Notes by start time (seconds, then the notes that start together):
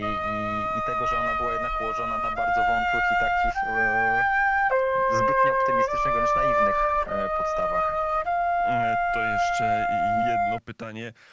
0.00 D#5
2.35 F5
3.53 G5
4.70 C5
5.87 D5
7.06 D#5
8.25 F5